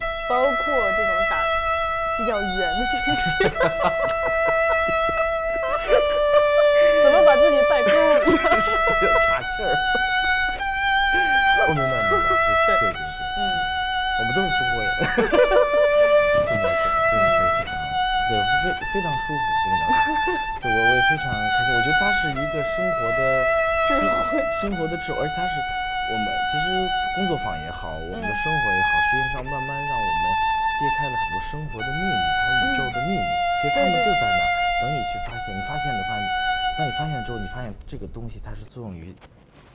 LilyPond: \new Staff \with { instrumentName = "violin" } { \time 4/4 \tempo 4 = 51 e''2 fis''4 e''4~ | e''4 d''2 e''4 | fis''4 g''4 e''4 fis''4~ | fis''4 d''4 e''4 fis''4 |
a''4. g''8 fis''4 e''4~ | e''4 fis''2. | gis''4 a''2 fis''4 | f''2 fis''2 | }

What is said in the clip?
包括这种打比较圆的这些。怎么把自己带沟里？有点岔气儿。我明白明白，这对对对对，嗯，我们都是中国人，真的是真是非非常对非非常舒服跟你聊天，对我我也非常开心。我觉得它是一个生活的智慧， 生活的智慧，而且它是我们其实工作坊也好，我们的生活也好，实际上慢慢让我们揭开了很多生活的秘密，还有宇宙的秘密。其实他们就在那儿等你去发现。你发现了，发现，当你发现之后，你发现这个东西它是作用于